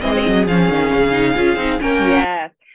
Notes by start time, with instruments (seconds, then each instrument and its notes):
0.00 cello G#3, viola C4, violin G#4 D#5
0.27 cello F#3
0.47 cello F3, viola C#4, violin F5
0.69 cello D#3
0.93 cello C#3
1.12 viola D#4
1.35 cello C#4, viola F4
1.56 cello C4, viola D#4
1.80 cello A#3, viola C#4, violin A#4 G5